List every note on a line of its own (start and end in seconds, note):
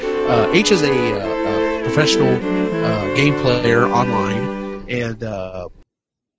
0.00 0.61 C4
0.00 1.21 D4
0.00 0.61 F#4
0.00 0.59 A4
0.59 1.21 B3
0.59 1.21 G#4
0.59 1.19 B4
1.21 2.08 A3
1.21 1.81 E4
1.21 1.80 A4
1.21 1.82 C5
1.80 2.13 C4
1.80 2.40 E4
1.80 2.41 A4
2.08 2.38 G3
2.08 2.42 B3
2.40 2.70 F#3
2.40 2.99 A3
2.40 2.70 D4
2.40 3.61 C5
2.70 2.99 E3
2.70 3.00 E4
2.99 3.59 D3
2.99 4.79 D4
2.99 3.60 F#4
3.60 4.80 G3
3.60 4.83 G4
3.60 4.81 B4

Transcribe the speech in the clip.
Uh, H is a, uh, a professional uh, game player online, and uh,